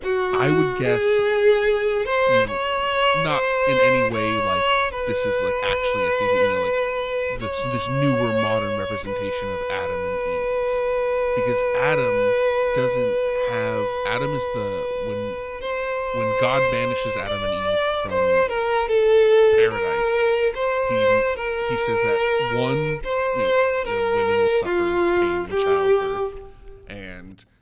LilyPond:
\new Staff \with { instrumentName = "violin" } { \time 4/4 \tempo 4 = 73 fis'4 gis'4. c''8 cis''4 | c''4 cis''4 b'2~ | b'4 cis''2 b'4~ | b'1~ |
b'2. c''4~ | c''4 d''4 c''8 ais'8 a'4 | ais'4 c''4 ais'2 | c''4 ais'4 f'4 g'4 | }